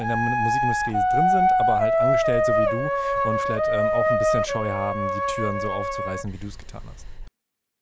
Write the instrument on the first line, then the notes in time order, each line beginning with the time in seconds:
flute
0.00 G#5
0.91 F#5
1.79 E5
2.22 D#5
2.66 C#5
3.56 D#5
4.47 C#5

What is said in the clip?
in der Mu- Musikindustrie drin sind, aber halt angestellt, so wie du und vielleicht ähm, auch ein bisschen Scheu haben, die Türen so aufzureißen, wie du es getan hast.